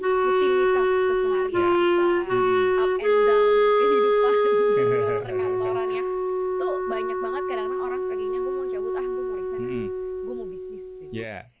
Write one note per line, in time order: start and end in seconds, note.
0.00 1.50 F#4
1.51 2.26 F4
2.26 3.00 F#4
3.00 5.23 G#4
5.23 11.23 F#4